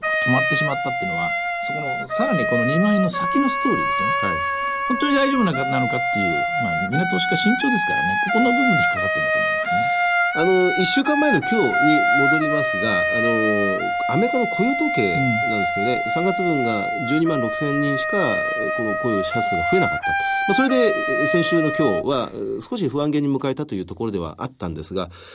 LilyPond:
\new Staff \with { instrumentName = "trumpet" } { \time 4/4 \tempo 4 = 87 dis''4 f''2 dis''4~ | dis''8 cis''2.~ cis''8 | f''2 fis''4 gis''4 | f''4 dis''4 f''4 fis''4 |
gis''8 fis''8 f''4 dis''2 | f''1~ | f''4 dis''2. | f''4 g''4 dis''2 | }